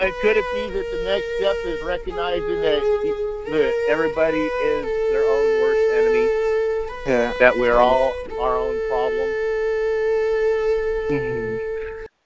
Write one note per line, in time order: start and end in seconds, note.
0.02 0.68 B4
0.68 2.06 A#4
2.09 3.45 G#4
3.45 4.14 A#4
4.14 4.83 B4
4.83 6.88 A4
6.88 8.26 B4
8.29 12.06 A4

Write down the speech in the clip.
And could it be that the next step is recognizing that e- the everybody is their own worst enemy? Yeah. That we're um, all our own problem. hmm